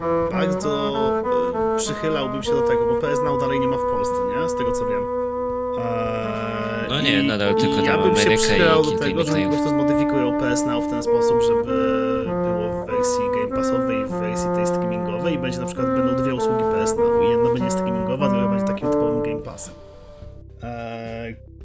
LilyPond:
\new Staff \with { instrumentName = "bassoon" } { \time 4/4 \tempo 4 = 99 e8 fis8 gis8 a8 b8 a8 gis4 | ais4 b2.~ | b2~ b16 gis4.~ gis16~ | gis16 a2. d'8.~ |
d'2~ d'16 ais4 c'8.~ | c'16 f4 b4 c'4 f8.~ | f2 c'4 a4 | ais4 fis4 g4 d4 | }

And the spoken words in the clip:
bardzo e, przychylałbym się do tego, bo PS Now dalej nie ma w Polsce, nie? Z tego co wiem. Eee, No nie, i- nadal i tylko ja tam bym się Ameryka i przychylał do tego, że oni po prostu zmodyfikują PS Now w ten sposób, żeby było w wersji Game Passowej i w wersji tej streamingowej i będzie na przykład będą dwie usługi PS Now i jedna będzie streamingowa, druga będzie takim typowym Game Passem. Eee,